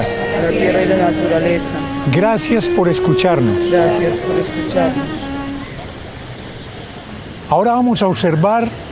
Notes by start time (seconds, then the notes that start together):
0.00 A#4
0.47 D#4
1.40 C#4
2.36 D#4
2.60 F4
2.84 F#4
3.27 F4
4.21 F#4
4.47 D#4
4.70 C4
4.93 C#4
5.05 D#4
5.18 C#4